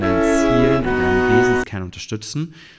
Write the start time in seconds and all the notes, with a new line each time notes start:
0.00 C#4 E4 A4 E5
0.39 G#4
0.82 B3 D#4 F#4 F#5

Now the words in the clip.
deinen Zielen, in deinem Wesenskern unterstützen.